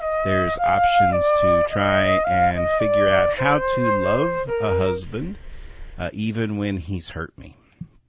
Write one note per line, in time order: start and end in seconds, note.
0.00 0.56 D#5
0.57 1.12 F5
1.12 1.67 D5
1.69 2.24 D#5
2.24 2.52 F5
2.54 2.80 D#5
2.80 3.35 D5
3.37 4.46 C5
4.46 5.02 A#4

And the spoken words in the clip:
there's options to try and figure out how to love a husband uh, even when he's hurt me.